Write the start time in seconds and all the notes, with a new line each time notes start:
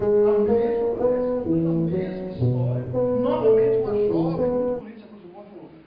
0.00 G#3
0.47 A#3
0.99 B3
1.45 E3
1.90 F#3
2.39 B2
2.93 B3
3.40 A3
3.86 G#3
4.10 E3
4.37 B3